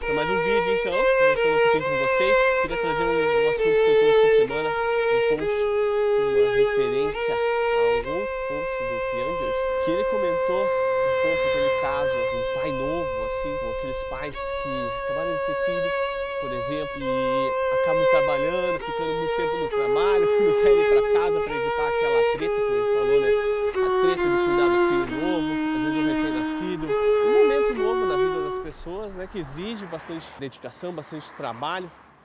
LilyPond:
\new Staff \with { instrumentName = "violin" } { \time 4/4 \tempo 4 = 67 ais'4 c''8 ais'8 c''4 ais'4 | a'4 ais'4 gis'2 | ais'4 c''2.~ | c''1 |
cis''2. c''4~ | c''4 ais'4 gis'2 | ais'4 gis'4. fis'8 f'4 | dis'2 gis'4 fis'4 | }